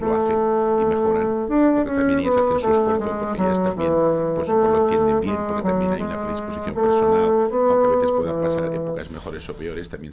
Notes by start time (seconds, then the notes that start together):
0.00 A3
1.48 D4
1.85 C#4
2.22 B3
2.61 A3
2.98 G#3
3.37 F#3
3.75 E3
4.46 A3
5.25 G#3
5.62 F#3
5.97 G#3
6.74 A3
7.49 B3
8.23 E3